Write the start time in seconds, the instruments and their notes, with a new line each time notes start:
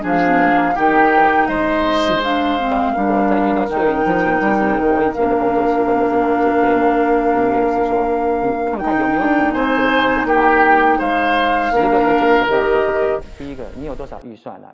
0.00 bassoon F3, clarinet D4, oboe G#4, flute F5
0.74 bassoon D#3, clarinet D#4, oboe G4, flute G5
1.47 bassoon G#3, oboe C5, flute D#5
2.22 clarinet D4, flute F5
2.58 clarinet C4
2.92 bassoon G3, clarinet D4, oboe A#4
3.68 bassoon D#3, clarinet D#4, flute G5
4.05 bassoon F3
4.40 bassoon G3
4.79 bassoon D#3
5.13 bassoon A#3, clarinet D4, flute F5
8.78 bassoon D#4, clarinet D#4, flute G5
9.19 bassoon D4
9.52 bassoon C4, oboe C5, flute G#5
10.25 bassoon A#3, oboe G4, flute G5
10.98 bassoon G#3, oboe C5, flute F5
11.70 bassoon A#3, clarinet D4, oboe A#4
12.47 bassoon D#3, clarinet G4, flute D#5